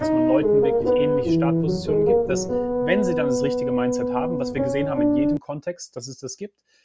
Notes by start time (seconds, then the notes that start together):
0.00 D#4
0.41 G#3
0.62 A#3
0.85 B3
1.24 E3
1.66 F#3
1.87 G#3
2.06 A#3
2.27 F#3
2.48 B3
4.56 C#4
4.95 D4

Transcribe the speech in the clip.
dass man Leuten wirklich ähnliche Startpositionen gibt, dass wenn sie dann das richtige Mindset haben, was wir gesehen haben in jedem Kontext, dass es das gibt,